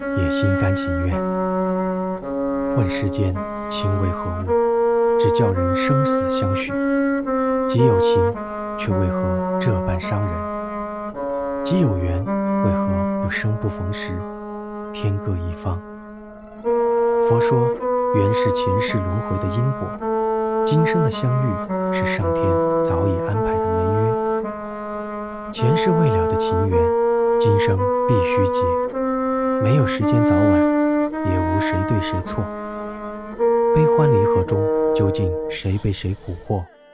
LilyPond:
\new Staff \with { instrumentName = "bassoon" } { \time 4/4 \tempo 4 = 54 cis'4 fis4 cis4 gis4 | ais4 c'4 cis'8 c'8 ais8 gis8 | fis4 gis4 cis4 g4 | gis2. ais4 |
b4 gis4 a4 gis8 fis8 | e4 a4 gis4 a4 | ais4 b4 c'4 d'4 | dis'4 gis4 ais4 dis4 | }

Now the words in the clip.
也心甘情愿。问世间。情为何物？只叫人生死相许。既有情，却为何这般伤人？既有缘，为何又生不逢时，天各一方？佛说，缘是前世轮回的因果，今生的相遇是上天早已安排的媒约。前世未了的情缘，今生必须结。没有时间早晚，也无谁对谁错。悲欢离合中，究竟谁被谁蛊惑，